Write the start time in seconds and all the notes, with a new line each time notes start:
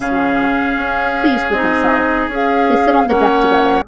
0.00 C#3 C#4 G#4 F5
0.76 C#4
1.51 C4 D#4 D#5
2.27 C#4 G#4
2.34 F5
3.08 A#3 C#4 C#5 F#5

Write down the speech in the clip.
smile. Pleased with himself, they sit on the deck together,